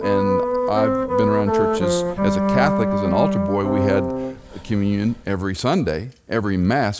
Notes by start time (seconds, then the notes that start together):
0.00 B3
0.73 C4
1.07 B3
1.45 A3
1.78 F3
2.16 G3
3.61 C3